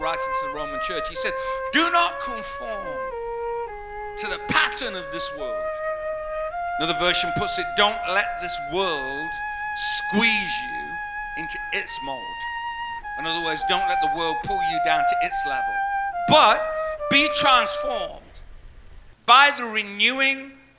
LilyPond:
\new Staff \with { instrumentName = "flute" } { \time 4/4 \tempo 4 = 106 c''4 dis''4 c''4 cis''4~ | cis''4 c''8 ais'4 gis'4.~ | gis'8 cis''4 dis''2 f''8~ | f''2.~ f''8 gis''8~ |
gis''1~ | gis''4 ais''2 gis''4 | g''4 gis''8 g''8 f''4 g''4~ | g''8 f''8 dis''4 d''2 | }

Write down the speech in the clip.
writing to the Roman church, he said, Do not conform to the pattern of this world. Another version puts it, Don't let this world squeeze you into its mold. In other words, don't let the world pull you down to its level. But be transformed by the renewing